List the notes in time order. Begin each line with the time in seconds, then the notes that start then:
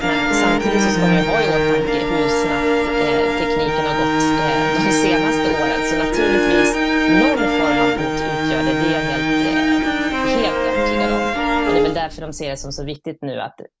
0.00 A#3 D4 A#4 F5
0.29 G#3
0.59 G3 D#4 G5
0.95 F3
1.22 D#3
1.85 A#3 D4 F5
3.65 D#3 D#4 G5
5.53 D#4
6.11 D4 F4 G#5
6.72 D#4 G5
7.35 A#3 D4 F5
7.95 D#3 D#4 G5
9.51 D#4
9.84 D4
10.11 C4 C5
10.41 A#3
10.73 G#3 F5
11.33 A#3 D4 A#4
11.64 G#4